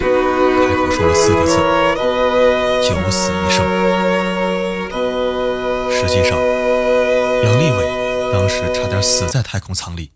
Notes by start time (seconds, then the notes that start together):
0.00 B3 D#4 F#4 B4
0.97 E3 E4 G#4
1.46 A#4 C#5
1.95 B2 F#4 B4 D#5
2.92 F#3 A#4 C#5
4.90 B2 B4 D#5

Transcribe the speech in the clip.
开口说了四个字：“九死一生。”实际上，杨利伟当时差点死在太空舱里，